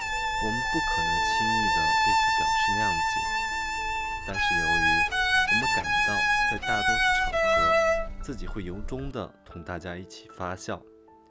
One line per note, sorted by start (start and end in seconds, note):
0.00 4.31 A5
4.34 5.09 G#5
5.11 5.47 F#5
5.47 5.62 G#5
5.62 5.81 A5
5.83 6.58 G#5
6.62 7.32 F#5
7.32 8.07 E5